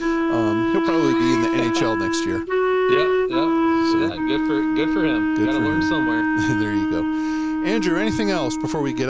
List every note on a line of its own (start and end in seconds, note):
0.00 2.47 E4
2.47 3.28 F#4
3.28 4.11 E4
4.12 9.05 D#4